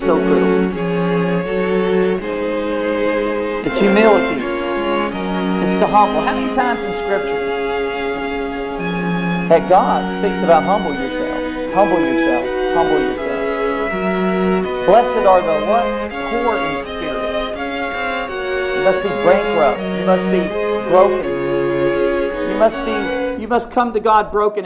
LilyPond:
<<
  \new Staff \with { instrumentName = "violin" } { \time 4/4 \tempo 4 = 82 fis'4 cis''2 c''4~ | c''4 f''4 cis''4 dis''4~ | dis''4 f''2. | gis''4 fis''2. |
gis''4 fis''4 e''2 | dis''2 f''4 dis''4 | f''4 fis''4 f''4 dis''4~ | dis''4 cis''2 fis''4 | }
  \new Staff \with { instrumentName = "violin" } { \time 4/4 cis'4 gis'4 a'4 gis'4~ | gis'4 c''4 f'4 ais'4 | gis'1~ | gis'4 ais'2 b'4~ |
b'2. ais'4 | b'4 c''4 cis''4 dis''4 | cis''1 | c''4 gis'2 cis''8 b'8 | }
  \new Staff \with { instrumentName = "viola" } { \time 4/4 a4 cis'4 fis'4 dis'4~ | dis'4 c'4 cis'2 | c'4 cis'2.~ | cis'2. dis'4 |
e'4 fis'4 gis'4 fis'4~ | fis'4 gis'2.~ | gis'4 fis'4 gis'4 ais'4 | gis'8 fis'8 f'4. dis'8 cis'4 | }
  \new Staff \with { instrumentName = "cello" } { \time 4/4 fis4 f4 fis4 gis4~ | gis4 a4 ais8 gis8 fis4 | gis4 cis'2. | f4 fis2 b4 |
e'4 dis'4 cis'4 fis4 | b4 gis4 cis'4 c'4 | cis'8 c'8 ais4 gis4 fis4 | gis4 cis4 cis'8 b8 ais4 | }
>>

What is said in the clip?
so critical. It's humility. It's the humble. How many times in Scripture that God speaks about humble yourself, humble yourself, humble yourselves? Blessed are the what? Poor in spirit. You must be bankrupt. You must be broken. You must be you must come to God broken.